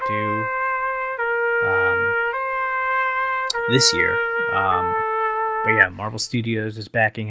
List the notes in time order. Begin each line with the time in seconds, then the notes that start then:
0.00 C5
1.18 A#4
2.33 C5
3.53 A#4
4.71 A4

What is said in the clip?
do um, this year. Um, but yeah, Marvel Studios is backing